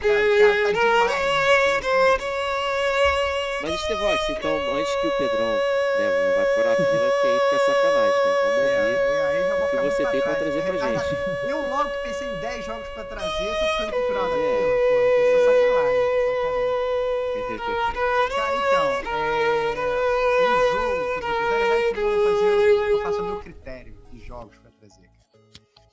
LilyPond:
\new Staff \with { instrumentName = "violin" } { \time 4/4 \tempo 4 = 82 gis'4 ais'8 cis''4 c''8 cis''4~ | cis''4 dis''4 cis''2~ | cis''1~ | cis''1~ |
cis''2 dis''4 b'4~ | b'1 | ais'8 b'8 cis''4 ais'4 b'4~ | b'4 ais'4 gis'2 | }